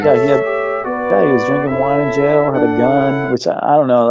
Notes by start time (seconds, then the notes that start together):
0.00 A3 A4 C#5 E5
0.44 G4
0.84 B3 F#4 B4 D5
1.67 C#4 E4 A4 E5
2.53 D4 F#5
2.92 C#4 E4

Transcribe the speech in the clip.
yeah, he had yeah he was drinking wine in jail, had a gun, which I, I don't know.